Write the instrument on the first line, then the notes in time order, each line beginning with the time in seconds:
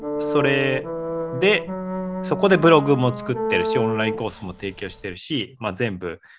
bassoon
0.00 D3
0.81 E3
1.66 F#3
2.51 G#3
3.32 A3